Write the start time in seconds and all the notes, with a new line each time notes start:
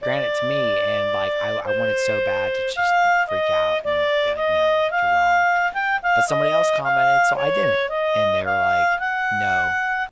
0.01 D5
1.65 C5
2.75 F5
3.27 D#5
3.84 D5
4.36 D#5
4.91 F5
5.73 G5
6.02 F5
6.27 D#5
6.83 F5
7.36 C#5
7.89 D#5
8.44 F5
8.99 F#5